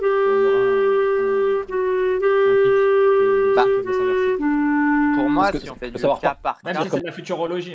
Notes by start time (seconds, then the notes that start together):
0.00 G4
1.69 F#4
2.20 G4
3.83 F#4
4.38 D4